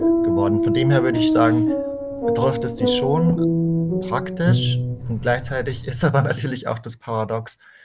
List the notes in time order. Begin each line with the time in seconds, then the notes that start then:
0.00 E4
1.11 D#4
1.66 C#4
2.21 A#3
2.80 B3
3.35 E3
3.89 F#3
4.46 B2